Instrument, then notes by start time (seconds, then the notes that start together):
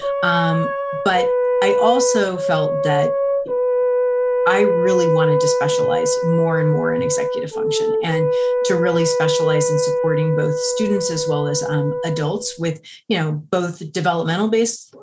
horn
0.00 C#5
1.14 B4
2.33 C#5
3.47 B4
7.51 A4
8.08 B4